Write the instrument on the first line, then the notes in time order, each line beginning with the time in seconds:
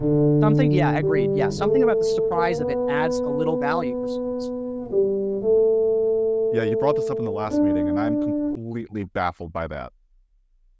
tuba
0.00 D3
1.00 G3
1.58 A3
2.33 A#3
2.57 B3
4.91 G3
5.41 A3
7.50 D4